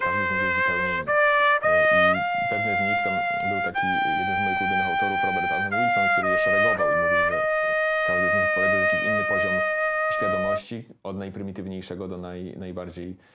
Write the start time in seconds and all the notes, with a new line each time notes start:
0.00 C5
1.06 D5
1.61 D#5
2.14 F5
3.74 G5
5.71 F5
6.22 D#5
6.77 D5
7.29 D#5